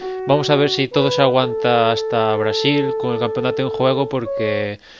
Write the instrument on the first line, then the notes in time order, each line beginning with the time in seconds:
horn
0.00 F#4
0.91 B4
1.40 A4
4.23 C#5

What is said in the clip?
vamos a ver si todo se aguanta hasta Brasil con el campeonato en juego porque